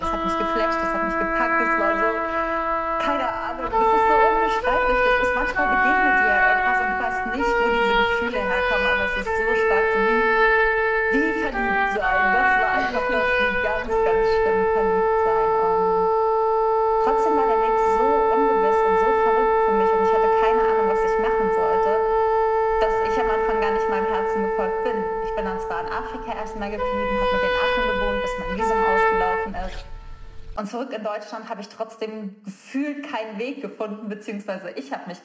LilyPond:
\new Staff \with { instrumentName = "oboe" } { \time 4/4 \tempo 4 = 65 e'1 | a'4 b'4 fis'2 | ais'4 b'4 a'2~ | a'8 g'8 fis'4 b'4 a'4~ |
a'1~ | a'1~ | a'1~ | a'4 b'2 a'4 | }